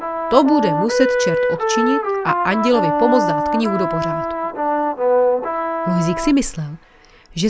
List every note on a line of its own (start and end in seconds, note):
0.00 0.44 E4
0.44 0.88 D4
0.88 1.56 B4
1.59 2.03 A4
2.03 2.26 G4
2.26 2.49 F4
2.49 2.71 E4
2.72 3.63 D4
3.63 4.54 E4
4.55 4.96 D4
4.96 5.42 B3
5.44 6.35 E4